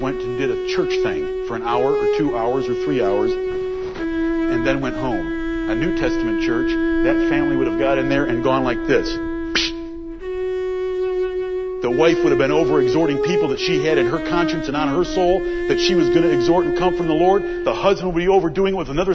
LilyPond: \new Staff \with { instrumentName = "viola" } { \time 4/4 \tempo 4 = 106 fis'2. gis'4 | fis'2. e'4~ | e'8 dis'8 e'2.~ | e'1~ |
e'2 fis'2~ | fis'4 f'4 fis'4 gis'4 | fis'8 f'8 dis'4 cis'8 dis'8 f'4~ | f'1 | }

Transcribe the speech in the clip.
went and did a church thing for an hour or two hours or three hours and then went home. A New Testament church, that family would have got in there and gone like this. The wife would have been over exhorting people that she had in her conscience and on her soul that she was going to exhort and comfort in the Lord. The husband would be overdoing it with another